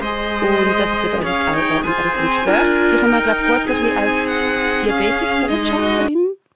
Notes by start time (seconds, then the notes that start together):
0.00 G#3 G#4 C5 D#5
1.22 C#4 C#5 F5
1.53 D#4 G5
1.82 F4 C5 G#5
2.15 C4
2.45 D4 F4 A#4
3.06 D#4 G5
3.65 C4 G#4 G#5
4.26 F#5
4.86 C#4 F5
5.47 G#3 D#4 D#5
5.78 F#4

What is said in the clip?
Und das jetzt eben heute auch hier im RSM Gespräch. Die kann man, glaube ich, gut so ein bisschen als Diabetesbotschafterin